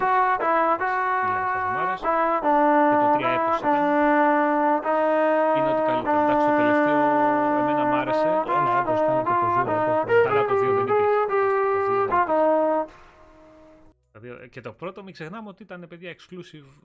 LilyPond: \new Staff \with { instrumentName = "trombone" } { \time 4/4 \tempo 4 = 149 fis'4 e'4 fis'2~ | fis'4 e'4 d'2 | e'4 d'2. | dis'2. d'4~ |
d'1 | dis'4 f'4 dis'4 f'4 | dis'4 ais'8 gis'8 g'4 gis'4 | g'2 f'8 dis'4. | }